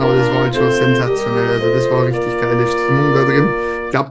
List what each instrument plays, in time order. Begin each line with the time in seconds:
0.00 tuba A#3, viola D4, horn F4, oboe A#4
0.53 tuba A3, viola C4, oboe C5
1.04 tuba G3, viola G4, horn A#4, oboe D#5
1.58 tuba A3, viola F4, horn C5
2.10 tuba A#3, horn A#4, oboe D5